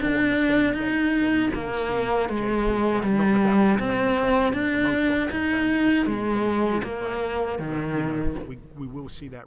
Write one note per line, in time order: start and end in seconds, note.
0.00 0.73 D4
0.73 1.49 D#4
1.54 2.29 A#3
2.29 3.02 G#3
3.02 3.78 G3
3.79 4.53 C4
4.53 5.29 D4
5.30 6.06 D#4
6.06 6.81 G#3
6.83 7.58 A#3
7.58 8.34 D#3